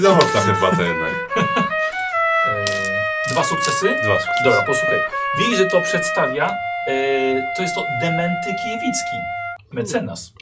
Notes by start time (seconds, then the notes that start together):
0.03 A4
0.85 B4
1.29 C#5
1.69 D#5
1.91 F#5
2.12 E5
2.55 D#5
3.39 C#5
3.82 D#5
4.25 F5
4.65 D#5
5.11 C#5
5.50 D#5
6.39 F5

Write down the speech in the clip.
za mocna herbata jednak. E, dwa sukcesy? Dwa sukcesy. Dobra, posłuchaj. Widzisz, że to przedstawia, e, to jest to Dementy Kiewicki, mecenas